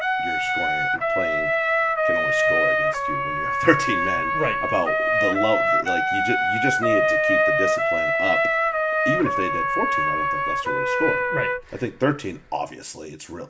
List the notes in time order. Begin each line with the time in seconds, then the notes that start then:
0.00 F#5
1.00 E5
1.96 D#5
2.93 C#5
4.85 D#5
5.34 E5
5.85 F#5
6.82 D#5
7.77 E5
8.72 D#5
9.24 C#5
10.65 B4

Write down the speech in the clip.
you're scoring playing can only score against you when you have 13 men Right. about the low like you just you just needed to keep the discipline up even if they did 14, I don't think Leicester would have scored. Right. I think 13, obviously, it's real.